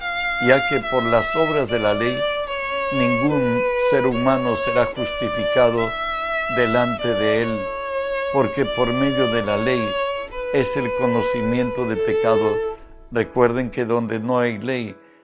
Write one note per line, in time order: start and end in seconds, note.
0.00 0.81 F5
0.81 1.63 E5
1.68 2.47 D5
2.47 3.28 C#5
3.28 4.11 B4
4.11 4.94 C#5
4.96 5.76 D5
5.76 6.98 E5
6.98 7.39 D5
7.42 8.63 C#5
8.63 9.45 D5
9.45 10.27 C#5
10.31 11.93 B4
11.93 12.75 A4